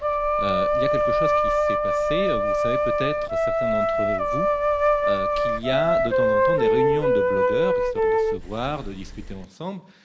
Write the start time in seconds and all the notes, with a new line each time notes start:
0.00 D5
3.28 E5
4.18 D5
5.62 E5
6.10 C5
6.57 A4
7.01 B4
7.94 A4